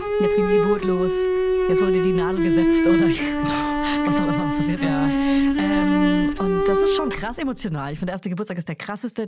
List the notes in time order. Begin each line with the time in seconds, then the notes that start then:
0.00 G#4
0.80 F#4
2.36 E4
3.18 D4
4.78 C#4
5.54 D4
6.37 G4